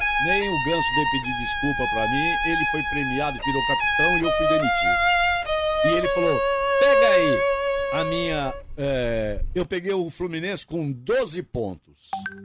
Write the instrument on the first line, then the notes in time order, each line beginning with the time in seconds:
violin
0.00 G#5
0.41 A#5
1.23 G#5
3.42 A#5
3.80 G#5
4.23 D#5
4.62 F5
5.45 D#5
6.03 C#5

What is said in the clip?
nem o Ganso veio pedir desculpa pra mim, ele foi premiado, virou capitão e eu fui demitido. E ele falou: pega aí a minha. é, eu peguei o Fluminense com 12 pontos.